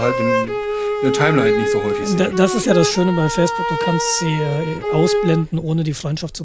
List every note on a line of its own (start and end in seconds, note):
0.00 0.46 C5
0.47 2.31 G#4
2.31 2.62 F#4
2.66 2.94 G#4
2.94 4.79 A#4
4.81 5.43 G#4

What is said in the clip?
halt im, in der Timeline nicht so häufig sehe. Das ist ja das Schöne bei Facebook, du kannst sie äh, ausblenden, ohne die Freundschaft zu